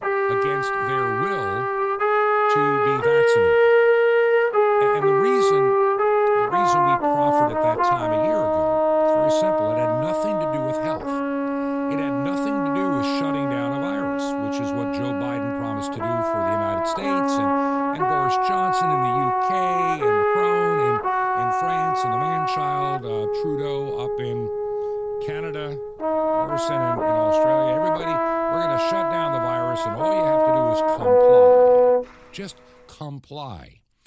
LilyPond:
\new Staff \with { instrumentName = "trombone" } { \time 4/4 \tempo 4 = 60 g'2 gis'4 ais'4~ | ais'8 gis'8 g'4 gis'8 f'8 d'8 dis'16 f'16 | dis'2. cis'4~ | cis'1 |
e'4 cis'4 fis'2 | gis'4 fis'2 gis'4~ | gis'2 dis'8 e'8 dis'4 | e'2 dis'4 b4 | }